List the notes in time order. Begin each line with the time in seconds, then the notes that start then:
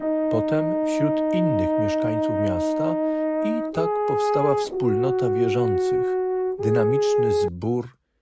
0.00 D#4
3.73 G#4
4.72 F#4
6.58 G#4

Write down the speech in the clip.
potem wśród innych mieszkańców miasta i tak powstała wspólnota wierzących, dynamiczny zbór